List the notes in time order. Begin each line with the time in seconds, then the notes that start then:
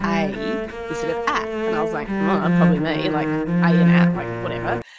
0.00 G3
0.34 A3
0.70 A#3
1.34 A3
2.07 G3
2.42 F3
2.77 D#3
3.46 F3
4.13 A#2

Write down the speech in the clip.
a instead of at?" And I was like, "Oh, probably me, like a and at, like whatever."